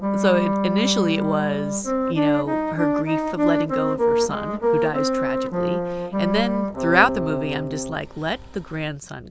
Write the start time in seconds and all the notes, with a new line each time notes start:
0.00 G3
1.83 C4
2.14 D4
2.45 D#4
2.76 D4
3.04 D#4
3.36 D4
3.68 C4
3.97 A#3
4.28 G#3
4.60 A#3
4.92 C4
5.50 F3
6.11 G3
6.73 C3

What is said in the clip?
So it, initially it was, you know, her grief of letting go of her son, who dies tragically. And then throughout the movie, I'm just like, let the grandson